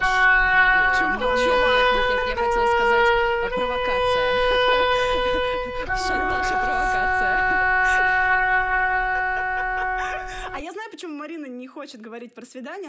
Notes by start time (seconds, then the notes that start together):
0.00 F#4
1.20 B4
2.36 A#4
3.50 B4
5.87 F#4